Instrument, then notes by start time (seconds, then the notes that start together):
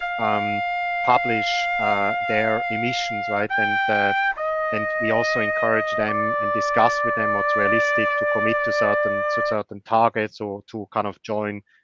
trumpet
0.00 F5
3.48 G5
4.36 D#5
6.07 D5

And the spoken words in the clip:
um, publish uh, their emissions, right? And uh, and we also encourage them and discuss with them what's realistic to commit to certain to certain targets or to kind of join